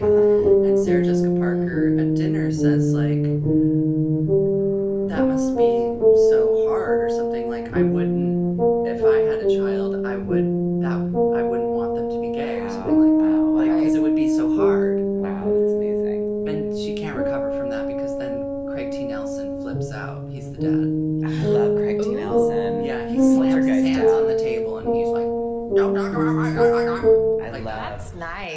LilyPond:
\new Staff \with { instrumentName = "tuba" } { \time 4/4 \tempo 4 = 70 gis8 g8 f4 dis4 d4 | dis4 g4 c'8 ais8 a4 | ais4 f4 ais8 a8 g4 | f4 ais2 dis'4~ |
dis'4 g4 gis2 | cis'2. cis4 | dis4 gis4 ais4 c'4 | a4 ais4 g8 dis8 ais8 a8 | }